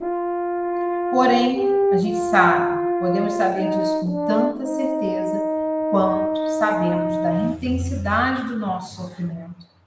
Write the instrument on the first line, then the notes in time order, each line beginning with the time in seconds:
horn
0.00 F4
1.54 G4
2.03 F4
3.55 D#4
4.07 D4
4.54 D#4